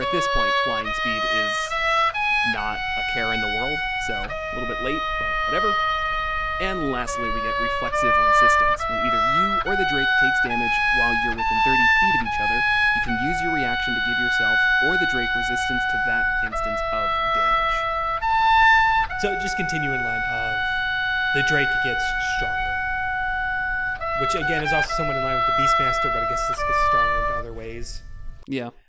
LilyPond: \new Staff \with { instrumentName = "oboe" } { \time 4/4 \tempo 4 = 70 cis''4 dis''4 e''8 gis''8 fis''4~ | fis''4 dis''2.~ | dis''16 cis''4 d''4 e''4 fis''8.~ | fis''16 gis''4 a''4 gis''4 fis''8.~ |
fis''2.~ fis''16 e''8.~ | e''4~ e''16 a''4 fis''4.~ fis''16~ | fis''1 | e''8 fis''16 g''16 e''2 d''4 | }